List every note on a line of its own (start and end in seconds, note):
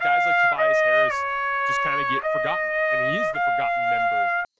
0.00 0.56 F5
0.57 1.10 D#5
1.10 2.21 C#5
2.22 3.33 D#5
3.34 4.45 F5